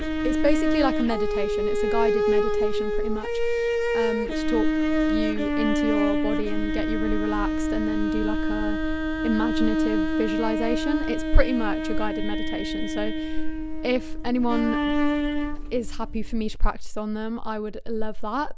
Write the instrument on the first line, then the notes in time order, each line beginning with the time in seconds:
viola
0.00 D#4
1.08 G#4
3.22 A#4
4.29 D#4
5.36 D4
6.44 D#4
14.48 D4